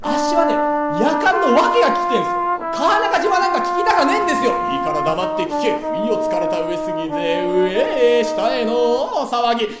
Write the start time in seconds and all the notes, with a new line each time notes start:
0.03 D4
1.31 F4
2.60 E4
3.23 F4
5.17 D#4
5.48 D4
5.80 D#4
7.08 D4
7.72 D#4